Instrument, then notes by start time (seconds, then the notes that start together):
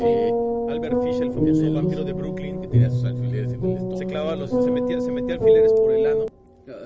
tuba
0.00 A#3
0.90 B3
1.38 D#3
1.80 F#3
2.72 B2
3.61 F#3
4.50 B3
5.40 A3